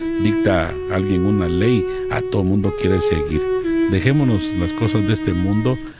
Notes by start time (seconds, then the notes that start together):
0.00 E4
0.68 F#4
2.63 G#4
3.30 F#4
3.63 E4
3.94 D#4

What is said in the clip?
dicta a alguien una ley, a todo mundo quiere seguir. Dejémonos las cosas de este mundo